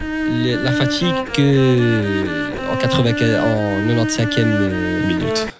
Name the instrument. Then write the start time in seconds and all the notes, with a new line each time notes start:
cello
0.00 D#4
0.50 D4
1.01 C4
1.27 A#3
1.55 C4
1.78 D4
2.03 D#4
2.26 D4
2.57 C4
3.06 D4
3.57 D#4
4.20 D4
4.70 D#4
5.21 A3